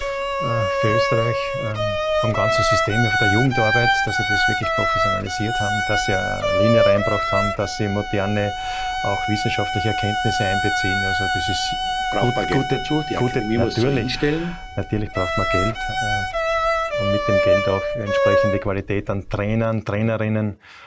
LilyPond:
\new Staff \with { instrumentName = "violin" } { \time 4/4 \tempo 4 = 103 cis''2. dis''4 | e''4 fis''4 g''4 fis''4 | e''4 fis''2 d''4 | e''4 fis''2.~ |
fis''1~ | fis''1~ | fis''2 e''4 fis''4 | e''4 d''2 cis''4 | }